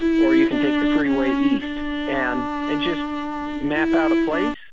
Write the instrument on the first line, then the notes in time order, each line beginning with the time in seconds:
viola
0.00 E4
0.50 D4
1.04 C#4
1.61 D4
3.75 E4
4.32 D4